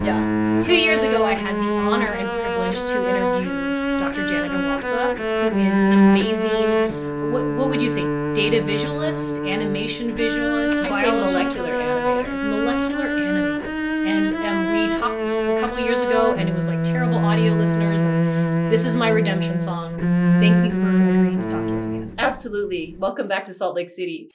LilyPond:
\new Staff \with { instrumentName = "cello" } { \time 4/4 \tempo 4 = 87 a,4 a4 gis4 ais4 | b4 cis'4 d'8 cis'8 b8 a8 | g4 a4 d2~ | d2~ d8. d'4 cis'16~ |
cis'8. b4 cis'4 d'4 dis'16~ | dis'8. e'4 a4 b4 e16~ | e1~ | e4 f4 fis4 a,4 | }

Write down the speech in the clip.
Yeah. Two years ago, I had the honor and privilege to interview Dr. Janet Iwasa, who is an amazing, what, what would you say, data visualist, animation visualist, I say molecular animator. molecular animator. And um, we talked a couple years ago, and it was like terrible audio listeners. And this is my redemption song. Thank you for agreeing to talk to us again. Absolutely. Welcome back to Salt Lake City.